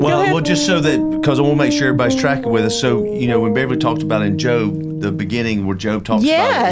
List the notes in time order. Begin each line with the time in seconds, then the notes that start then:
0.00 C#3
0.41 D4
0.83 D#4
1.59 D4
2.03 C4
2.43 A#3
2.83 G#3
3.27 A#3
3.65 D#3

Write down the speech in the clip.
Well, go ahead. well, just so that because I want to make sure everybody's tracking with us. So you know, when Beverly talked about in Job, the beginning where Job talks Yes.